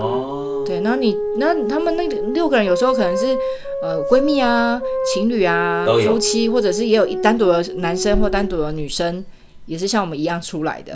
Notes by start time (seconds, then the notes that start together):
0.00 G4
0.26 G#4
2.63 C5
3.61 C#5
4.79 C5
5.27 G#4
6.93 F#4
7.39 F4
7.63 F#4